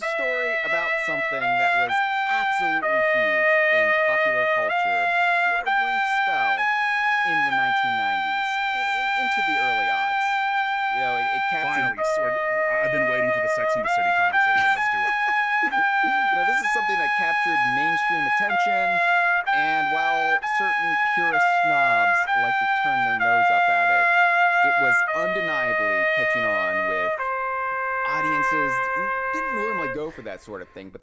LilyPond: \new Staff \with { instrumentName = "trumpet" } { \time 4/4 \tempo 4 = 64 e''4. f''8 g''4 dis''4~ | dis''4 f''4 g''4 gis''4 | g''1~ | g''8. dis''2 f''8 g''8 gis''16~ |
gis''8. g''4 gis''2 f''16~ | f''8. g''4 gis''4 f''4 g''16~ | g''8. f''2 dis''4~ dis''16~ | dis''4 c''2. | }